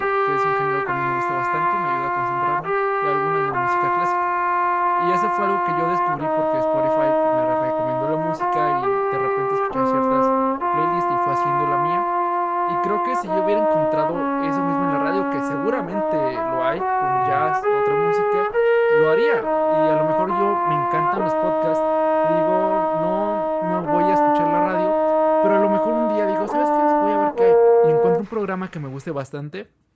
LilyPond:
\new Staff \with { instrumentName = "trombone" } { \time 4/4 \tempo 4 = 68 g'4 f'2 g'4 | f'2. dis'4~ | dis'4. f'8 g'4 c'4 | f'2. dis'4 |
cis'2 dis'8 e'8 fis'4 | gis'4 ais'4 dis'4 f'4 | dis'2. d'4 | dis'2 d'4 ais4 | }